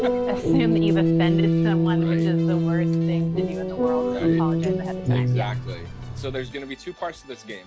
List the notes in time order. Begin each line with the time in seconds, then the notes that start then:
0.00 B3
0.45 E3
3.35 F#3
3.77 B3
4.20 E3
4.63 F#3
5.06 B2